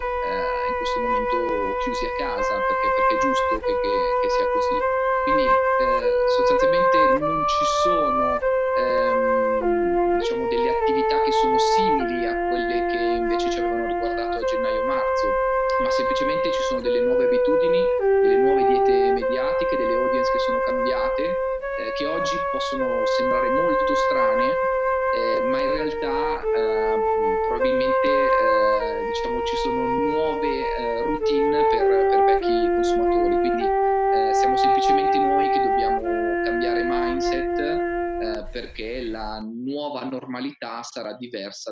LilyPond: \new Staff \with { instrumentName = "flute" } { \time 4/4 \tempo 4 = 50 b'2 c''4 b'4 | c''4 b'8 c''8 d''4 c''4 | f'8 ais'8 a'4 f'2 | c''2 b'4 g'4 |
c''2 cis''4 c''4~ | c''4. ais'8 a'4 c''4 | ais'2 a'8 g'8 f'4 | g'2 f'2 | }